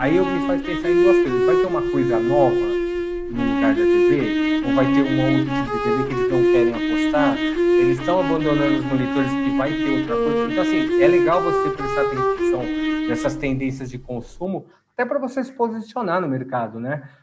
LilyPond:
\new Staff \with { instrumentName = "viola" } { \time 4/4 \tempo 4 = 143 cis'4. dis'8 f'4 fis'4 | f'1 | cis'4 f'4 dis'4 cis'4 | dis'4 cis'8 gis'4 fis'8 f'4 |
dis'4 cis'8 dis'8 f'4 dis'8 cis'8 | dis'4 cis'2 dis'4 | ais4 dis'4 f'4 g'4 | gis'4 g'8 f'8 dis'2 | }